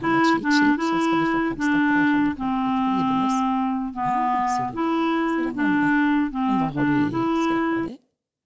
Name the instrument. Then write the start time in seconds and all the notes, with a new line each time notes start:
clarinet
0.01 E4
0.41 D4
0.76 E4
1.56 D4
2.36 C4
3.93 B3
4.73 E4
5.54 D4
6.30 C4
6.73 D4
7.10 E4